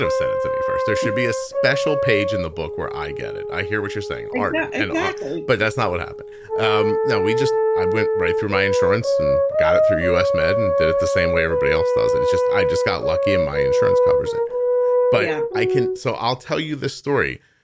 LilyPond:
\new Staff \with { instrumentName = "horn" } { \time 4/4 \tempo 4 = 120 c''2. cis''4~ | cis''4 gis'2.~ | gis'1~ | gis'4 a'2.~ |
a'4 b'4 cis''4 dis''4 | cis''2. b'4~ | b'2 cis''4 b'4~ | b'8 ais'8 b'4. ais'8 fis'4 | }